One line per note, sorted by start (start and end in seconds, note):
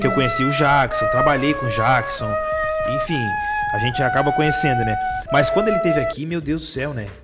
0.00 0.87 E5
0.88 1.31 D#5
1.32 2.18 C#5
2.18 3.06 D#5
3.07 3.91 G#5
3.91 5.22 F#5
5.26 6.13 E5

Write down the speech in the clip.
que eu conheci o Jackson, trabalhei com o Jackson, enfim, a gente acaba conhecendo, né? Mas quando ele teve aqui, meu Deus do céu, né?